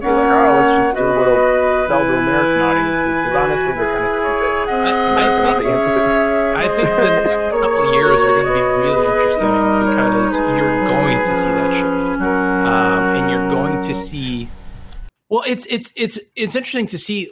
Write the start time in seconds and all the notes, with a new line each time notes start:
0.00 A#3 C#4 C#5 F#5
0.92 B3 F#4 B4 D#5
1.87 E3 E4 G#5
3.26 F#4
3.74 E4 G#4
4.22 C#5
4.65 C4 D#5 F#5
5.62 C#4 C#5 E5
6.58 G#3 C5 D#5
7.51 A#3 C#5
8.00 F#4
8.43 B3 D#5
8.91 G#4 B4
9.36 G3 D#4 A#4
9.85 C#5
10.31 G#3 G#4 B4
10.79 F#3
11.23 F3 C#4
12.18 F#3 F#4 A#4